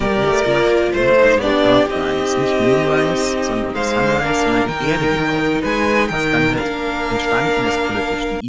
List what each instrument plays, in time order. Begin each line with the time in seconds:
0.00 cello G3, viola G4, violin A#4 D5
0.25 cello A3
0.44 cello A#3, viola F4
0.92 cello A3, violin C5
1.17 viola D#4
1.37 cello B3, viola D4, violin G4 D5
1.87 cello C4, viola D#4, violin D#5
3.73 cello G#3, violin C5 F5
4.19 cello A#3, viola D4, violin A#4
4.67 cello D#3, viola D#4, violin G5
5.61 cello G#3, violin B4 G#5
6.08 cello D#3, violin A#4 G5
6.56 cello A#3, viola D4, violin F5